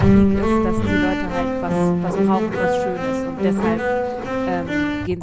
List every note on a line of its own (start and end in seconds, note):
0.00 0.41 G3
0.41 0.83 A3
0.87 1.29 D4
1.29 1.68 C4
1.68 2.10 F3
2.15 2.32 G3
2.32 2.53 A3
2.54 2.96 B3
2.96 3.37 C4
3.37 3.58 G3
3.61 3.77 A3
3.77 4.19 B3
4.25 4.67 C4
4.67 5.07 D4